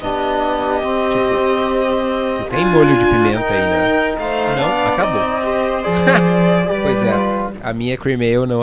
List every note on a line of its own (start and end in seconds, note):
0.00 0.82 B3
0.00 0.82 D4
0.00 2.53 G4
0.00 2.50 D#5
0.82 2.49 C4
2.50 3.34 D4
2.50 3.33 F4
2.50 3.34 F4
2.50 3.31 G#5
3.31 4.17 D#4
3.31 4.57 D#4
3.31 4.17 A#4
3.31 4.15 G5
4.18 4.58 A3
4.18 4.61 C5
4.18 5.00 F5
4.57 4.99 B3
4.57 4.98 D4
4.57 5.44 D5
5.00 5.84 C4
5.00 5.42 D#4
5.00 5.82 D#5
5.42 5.83 G4
5.42 6.69 C5
5.82 6.69 F3
5.82 6.65 G#4
5.82 7.49 D5
6.65 7.53 G3
6.65 7.07 G4
6.65 7.52 B4
7.10 7.52 F4